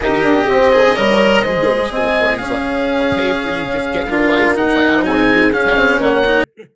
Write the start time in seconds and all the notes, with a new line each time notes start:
0.00 D#4 G4 A#4 D#5
0.22 D4
0.48 C4 C5
0.72 G#4
0.95 G3 A#4 C#5
1.41 G#3 G#4 C5
1.90 C4 D#5 G#5
2.37 C#4 C#5 F5
4.08 D4 F4 A#4
4.54 D#4 F#5
5.04 C4 G#4 G#5
5.52 C#4 F5
5.75 C4
5.99 A#3 C#5 F#5
6.26 D#4